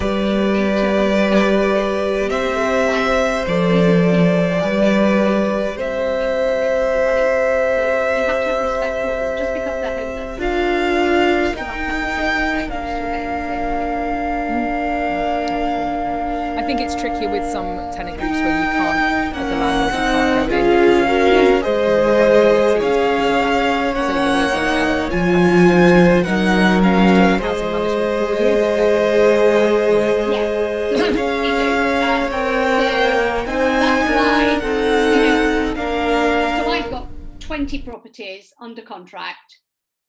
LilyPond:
<<
  \new Staff \with { instrumentName = "violin" } { \time 4/4 \tempo 4 = 52 d''2 e''4 d''4~ | d''4 e''2.~ | e''4 f''4 g''4 f''4~ | f''2.~ f''8. g''16~ |
g''8. fis''4 f''4 dis''4 f''16~ | f''8. fis''4 gis''4 fis''8 f''8 dis''16~ | dis''2. f''4 | g''4 gis''4 fis''4 f''4 | }
  \new Staff \with { instrumentName = "violin" } { \time 4/4 b'2 c''2 | b'4 c''2.~ | c''4 ais'2.~ | ais'1~ |
ais'4.~ ais'16 gis'8 ais'8 c''4 cis''16~ | cis''2~ cis''16 c''8 ais'4 c''16~ | c''2. cis''4~ | cis''4 c''8 ais'8 a'4 ais'4 | }
  \new Staff \with { instrumentName = "viola" } { \time 4/4 g'2. a'4 | g'1~ | g'4 f'4 dis'4 d'4~ | d'2.~ d'8. dis'16~ |
dis'8. cis'8 dis'8 f'8 fis'8 gis'4~ gis'16~ | gis'8. cis'8 dis'8 f'4 dis'8 cis'8 gis'16~ | gis'1 | ais'4 dis'4 c'4 d'4 | }
  \new Staff \with { instrumentName = "cello" } { \time 4/4 g2 c'4 f4 | g4 c'2.~ | c'4 d'4 dis'4 ais4~ | ais2.~ ais8. dis'16~ |
dis'8. ais8 c'8 cis'4 gis4 cis'16~ | cis'8. ais4 f4 fis4 gis16~ | gis2. cis'4 | c'8 ais8 c'8 d'8 dis'4 ais4 | }
>>